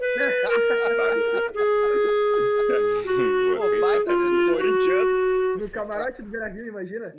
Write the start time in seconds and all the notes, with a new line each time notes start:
0.00 B4
0.48 A#4
1.54 G#4
3.04 F#4
3.57 G#4
4.05 F4
4.57 F#4